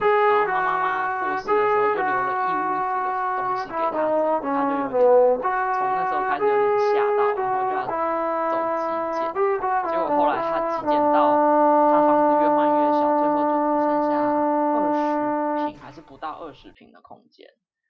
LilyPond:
\new Staff \with { instrumentName = "trombone" } { \time 4/4 \tempo 4 = 122 gis'4 fis'2 gis'4 | fis'2.~ fis'8 e'8 | dis'4 cis'4 b4 fis'4~ | fis'4 gis'2 fis'4 |
e'2. g'8 fis'8 | e'8 d'8 e'4 d'2~ | d'1~ | d'1 | }